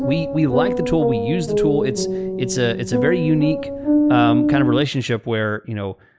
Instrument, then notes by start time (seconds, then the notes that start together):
tuba
0.00 C#4
0.50 B3
0.99 A#3
1.46 G#3
1.94 F#3
2.91 B3
3.39 C#4
3.84 D4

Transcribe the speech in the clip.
We we like the tool. We use the tool. It's it's a it's a very unique um, kind of relationship where you know